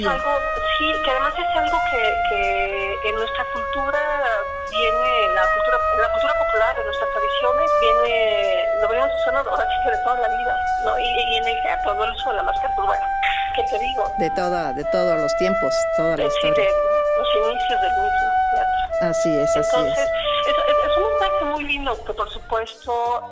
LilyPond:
\new Staff \with { instrumentName = "flute" } { \time 4/4 \tempo 4 = 89 dis''2 f''2 | cis''2. dis''4~ | dis''4 e''4 cis''4 d''4 | e''2 fis''2~ |
fis''2 g''2~ | g''2 e''2 | d''2 fis''2 | e''2 d''2 | }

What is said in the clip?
Es algo, sí, que además es algo que, que en nuestra cultura viene, en la cultura, en la cultura popular, en nuestras tradiciones, viene, lo venimos usando ahora sí que de toda la vida, ¿no? Y, y en el teatro, no el uso de la máscara, pues bueno, ¿qué te digo? De toda, de todos los tiempos, toda la historia. Sí, de los inicios del mismo teatro. Así es, así Entonces, es. es, es un mensaje muy lindo que por supuesto...